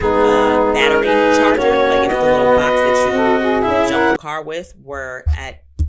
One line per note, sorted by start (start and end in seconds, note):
0.00 1.56 G#3
0.00 0.80 B3
0.00 1.04 D#4
0.00 0.77 G#4
0.78 1.03 C#4
0.78 1.04 A#4
1.03 1.55 D#4
1.03 1.56 G#4
1.03 1.56 B4
1.56 2.08 A#3
1.56 2.09 C#4
1.56 2.60 F#4
1.56 2.07 C#5
2.07 3.11 B3
2.07 2.62 B3
2.07 3.61 D#5
2.60 3.62 F#4
2.60 3.13 B4
3.11 3.64 C4
3.11 3.40 A4
3.40 3.92 G#4
3.61 4.16 C#4
3.61 4.14 E4
3.61 3.87 E5
3.91 4.16 A#4
3.91 4.16 F#5